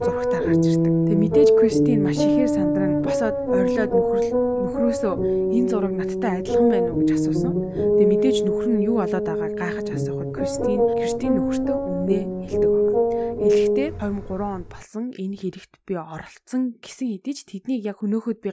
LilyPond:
\new Staff \with { instrumentName = "tuba" } { \time 4/4 \tempo 4 = 139 b4 e2 a4 | d4 d'2 cis'4 | b4 ais4 b4 cis'4 | fis2. ais4 |
dis4 f8 fis8 gis2~ | gis2. cis4 | cis'8 b8 ais4 c'4 cis'4 | fis4 gis4 ais4 gis4 | }